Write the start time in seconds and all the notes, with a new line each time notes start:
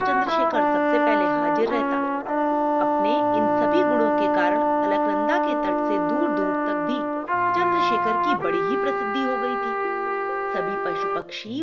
0.00 F#4
0.27 E4
0.53 D4
1.69 C#4
2.26 D4
7.27 F4
8.40 G4